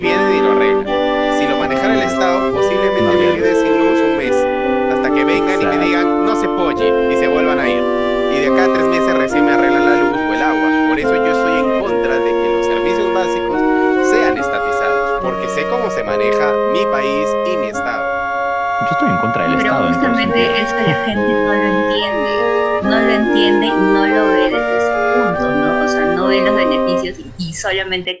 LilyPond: <<
  \new Staff \with { instrumentName = "clarinet" } { \time 4/4 \tempo 4 = 71 g'4 d''4 e''4 d''4 | c''4 b'4 a'2 | c''4 d''4 dis''4 f''4 | g''4 f''8. dis''16 cis''2 |
fis''4 f''4 dis''2~ | dis''4 f''2. | g''4 gis''4 ais''4 gis''4 | g''4 f''4 g''4 dis''4 | }
  \new Staff \with { instrumentName = "saxophone" } { \time 4/4 d'4 g'4. c''8 b'4 | a'4 g'2 f'4~ | f'2 c''4 ais'4~ | ais'4 c''4 ais'2~ |
ais'8 c''8 cis''2 c''4~ | c''4 cis''2.~ | cis''4 c''4 d''4 dis''8 ais'8~ | ais'8 c''8 d''2 c''4 | }
  \new Staff \with { instrumentName = "viola" } { \time 4/4 b4 d'4 c'8 g'4 f'8 | e'4 d'2. | c'4 g'2 f'4 | dis'4 c'4 f'2 |
fis'4 gis'4 ais'4 gis'4~ | gis'1 | ais'4 dis'4 gis'4 g'8 f'8 | g'8 a'8 ais'8 gis'8 g'2 | }
  \new Staff \with { instrumentName = "tuba" } { \time 4/4 g4 b4 c'4 g4 | a4 b8 c'8 d'2 | a4 b4 c'4 d'4 | dis'4 a4 ais2 |
dis'4 cis'4 fis4 gis4~ | gis4 cis'2 c'4 | ais4 gis4. ais8 c'8 d'8 | dis'4 ais4 b4 c'4 | }
>>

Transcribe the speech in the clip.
vienen y lo arreglan. Si lo manejara el Estado, posiblemente me quede sin luz un mes, hasta que vengan y me digan, no se polli, y se vuelvan a ir. Y de acá a tres meses recién me arreglan la luz o el agua. Por eso yo estoy en contra de que los servicios básicos sean estatizados, porque sé cómo se maneja mi país y mi Estado. Yo estoy en contra del Pero Estado. Justamente eso la gente no lo entiende, no lo entiende y no lo ve desde ese punto, ¿no? O sea, no ven los beneficios y, solamente